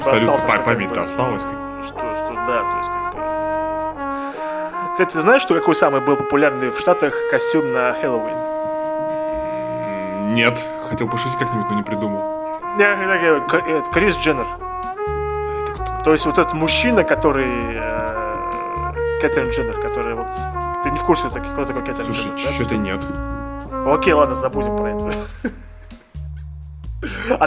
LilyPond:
\new Staff \with { instrumentName = "trombone" } { \time 4/4 \tempo 4 = 76 dis'4 cis'4. dis'8 f'4 | dis'4 cis'8 dis'8 f'8 fis'8 gis'4~ | gis'4 ais'4 dis'2~ | dis'2 f'4 dis'4 |
f'2~ f'8 fis'8 gis'4 | fis'8 f'8 dis'4 cis'8 dis'8 f'4 | ais'4 gis'8 fis'8 f'4 cis'4~ | cis'2 c'4 gis4 | }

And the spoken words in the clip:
да, абсолютно, остался. Память-то осталась. Что, что, да, то есть, как бы, кстати, ты знаешь, что какой самый был популярный в Штатах костюм на Хэллоуин? Нет, хотел пошутить как-нибудь, но не придумал. Крис Дженнер. А это кто? То есть вот этот мужчина, который... Э, Кэтрин Дженнер, который вот... Ты не в курсе, кто такой Кэтрин Дженнер? Слушай, что-то нет. Окей, ладно, забудем про это. А